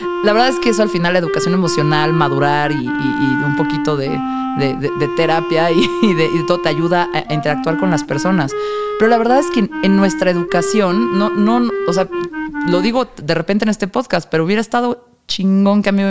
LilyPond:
\new Staff \with { instrumentName = "clarinet" } { \time 4/4 \tempo 4 = 149 f'2. g'4 | f'2~ f'8 dis'8 d'4~ | d'2 c'2 | f'1~ |
f'2 ais8 c'8 d'4 | dis'4 gis'2 f'4 | dis'4. f'8 g'4 f'4~ | f'4 g'4 f'8 dis'8 d'4 | }